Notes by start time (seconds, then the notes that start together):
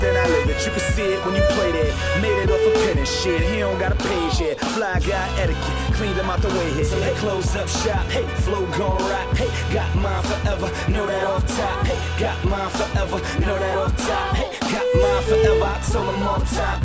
0.00 B4
0.46 C#5
0.97 D5
1.98 C#5
2.24 B4
2.45 A4
2.96 B4
3.93 A4
14.77 B4
15.24 A4